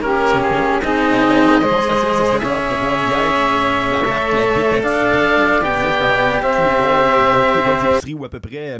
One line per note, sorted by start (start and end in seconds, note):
0.00 0.80 A#3
0.00 0.82 C#4
0.00 0.82 G4
0.00 0.41 A#4
0.41 0.81 G#4
0.81 1.61 C4
0.81 1.62 D#4
0.81 1.60 G#4
0.81 2.38 D#5
1.60 2.41 G#3
1.60 4.02 G#4
1.60 2.40 C5
2.38 4.04 C#4
2.38 4.81 C#5
2.38 4.78 E5
4.04 4.82 A3
4.04 5.61 A4
4.82 5.61 D4
4.82 6.42 D5
4.82 5.63 F5
5.61 6.41 B3
5.61 8.00 G4
5.61 6.42 G5
6.42 8.00 C4
6.42 8.00 C5
6.42 8.00 E5